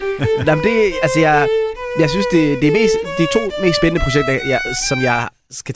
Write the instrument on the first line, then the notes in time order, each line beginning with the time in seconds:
violin
0.00 G4
0.22 A4
0.45 B4
0.90 C5
1.30 A4
1.75 B4
2.61 A4
3.04 C#5
3.50 D5
3.96 E5
4.37 F#5
4.81 G5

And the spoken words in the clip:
Nå, men det, altså jeg, jeg synes, det, det er mest, de to mest spændende projekter, jeg, som jeg skal